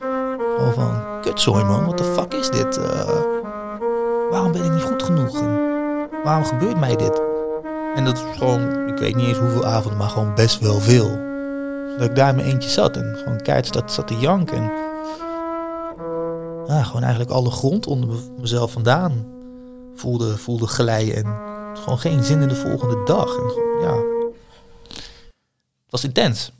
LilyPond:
\new Staff \with { instrumentName = "bassoon" } { \time 4/4 \tempo 4 = 79 c'8 ais8 gis4 g8 f8 c'4 | ais8 gis8 ais4 c'4 d'4 | dis'4 dis4 dis'4 cis'4 | c'4 gis4 cis'2~ |
cis'2 gis4 dis'4 | e'4 e4 b2~ | b1 | gis4 cis'4 b4 ais4 | }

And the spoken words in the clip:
Gewoon van, kutzooi man, wat de fuck is dit? Uh, waarom ben ik niet goed genoeg? En waarom gebeurt mij dit? En dat is gewoon, ik weet niet eens hoeveel avonden, maar gewoon best wel veel. Dat ik daar in mijn eentje zat en gewoon keihard zat, zat te janken. En ah, gewoon eigenlijk alle grond onder mezelf vandaan voelde, voelde glijden. En gewoon geen zin in de volgende dag. En gewoon, ja, het was intens.